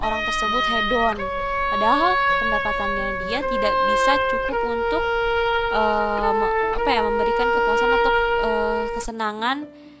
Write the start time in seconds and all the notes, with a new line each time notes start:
0.02 D#5
1.17 C#5
3.41 C5
4.52 A#4
6.21 A4
6.76 A#4